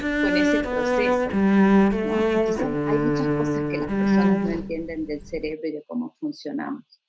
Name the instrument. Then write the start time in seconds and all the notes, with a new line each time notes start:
cello
0.00 D4
0.64 B3
1.32 G3
1.91 A3
2.62 D3
3.87 G3